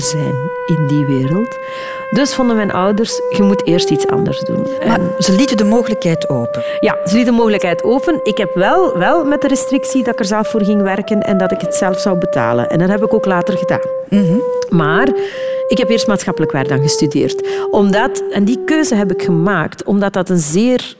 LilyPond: \new Staff \with { instrumentName = "horn" } { \time 4/4 \tempo 4 = 98 b'2 c''2~ | c''4 b'4 g'4 c''4~ | c''2 d''2 | c''1~ |
c''4 d''4 e''4 d''4~ | d''4 c''2 b'4 | g'4 c''4. ais'8 a'4 | g'2 fis'4 g'4 | }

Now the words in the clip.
zijn in die wereld. Dus vonden mijn ouders, je moet eerst iets anders doen. Maar ze lieten de mogelijkheid open. Ja, ze lieten de mogelijkheid open. Ik heb wel, wel met de restrictie dat ik er zelf voor ging werken en dat ik het zelf zou betalen. En dat heb ik ook later gedaan. Maar ik heb eerst maatschappelijk werk dan gestudeerd. Omdat, en die keuze heb ik gemaakt omdat dat een zeer